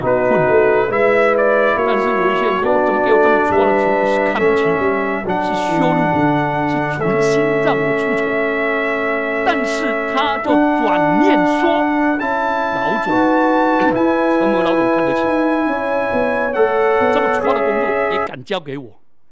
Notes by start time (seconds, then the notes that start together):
0.00 B3 D#4 F#4 B4
0.48 A3
0.89 G#3 E4 B4 E5
1.37 D5
1.75 A#3 F#4 C#5
2.63 B3 D4 D5
3.05 A3
3.49 G3 B4 E5
4.37 A3 C#4 A4
4.79 G3
5.25 F#3 D4 F#5
5.67 E3
6.13 D3
6.97 A3 C#4 E5
10.43 D4 F#5
12.19 C#4 E4 A5
13.06 D#4 F#4 B4
13.90 E4 G#5
15.24 D#4
15.66 C#4 C#5
16.12 B3
16.53 A3 A4 F#5
16.99 B3
17.41 C#4 G#4 E5